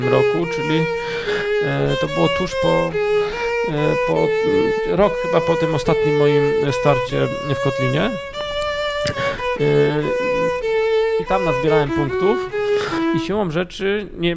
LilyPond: \new Staff \with { instrumentName = "violin" } { \time 4/4 \tempo 4 = 144 gis'4 ais'2 gis'4~ | gis'8 c''8 cis''4 c''4 gis'4 | ais'4 b'4 a'2 | b'2 a'2 |
b'4 cis''2. | d''2 cis''8 b'8 a'4 | b'4. a'4. b'4 | a'8 e'8 fis'4 gis'4 e'4 | }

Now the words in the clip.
roku, czyli to było tuż po, po rok chyba po tym ostatnim moim starcie w Kotlinie. I tam nazbierałem punktów i siłą rzeczy nie